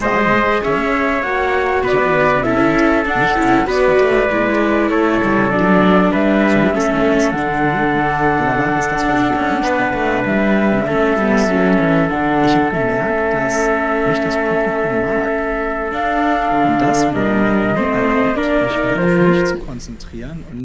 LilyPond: <<
  \new Staff \with { instrumentName = "flute" } { \time 4/4 \tempo 4 = 98 dis''4 e''4 fis''4 d''4 | e''4 fis''4 d''2 | cis''4 d''4 e''2 | fis''1~ |
fis''8. e''2. fis''16~ | fis''8. e''2.~ e''16~ | e''2 f''2 | dis''2 d''4 c''4 | }
  \new Staff \with { instrumentName = "trumpet" } { \time 4/4 c''4 cis''2 b'4 | a'2 b'2 | a'2 b'4 a'4~ | a'2.~ a'8. b'16~ |
b'4.~ b'16 a'2~ a'16~ | a'1~ | a'1 | ais'4 c''4 ais'2 | }
  \new Staff \with { instrumentName = "viola" } { \time 4/4 gis'2 fis'2 | e'4 d'8 e'8 fis'4 e'4~ | e'4 d'2 cis'4 | d'1~ |
d'4.~ d'16 cis'8 b8 cis'4 d'16~ | d'8. cis'2.~ cis'16~ | cis'2 d'2~ | d'4 c'4 d'8 dis'8 f'4 | }
  \new Staff \with { instrumentName = "cello" } { \time 4/4 gis4 cis'4 ais4 b4 | cis'4 d'8 cis'8 b8 a8 gis4 | a8 g8 fis4 g4 a4 | d2~ d8. d'8 cis'8 b16~ |
b16 a8 g4 a8 g8 fis8 e8 d16~ | d8. a2.~ a16~ | a2 d'4 d4 | g4 a4 ais4 f4 | }
>>